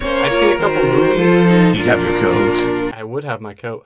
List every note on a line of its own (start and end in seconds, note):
0.00 0.59 A#3
0.00 0.29 C#4
0.00 0.29 C5
0.00 0.58 C#5
0.29 0.59 F4
0.29 1.17 A#4
0.59 1.16 D#3
0.59 1.18 F#4
0.59 1.77 C5
1.16 1.75 F3
1.16 1.46 F4
1.16 1.76 A4
1.46 1.75 D#4
1.76 2.92 A#2
1.76 2.92 D4
1.76 2.92 F4
1.76 2.92 A#4